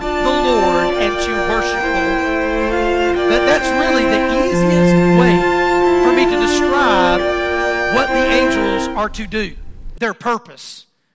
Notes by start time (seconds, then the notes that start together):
0.00 D4 F4 D5 A5
0.48 C4
0.93 A#3 G5
1.81 E4 C5
2.24 A3
2.70 F4 F5
3.14 A#3 D5 G5
3.58 C4 E4 C5
4.48 F3 F4 A5
5.38 F4
5.84 E4
6.29 D4 D5
6.73 C4
7.17 A#3 G5
8.07 C4 E4 C5
8.52 A#4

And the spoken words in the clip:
the Lord and to worship the Lord. That, that's really the easiest way for me to describe what the angels are to do, their purpose,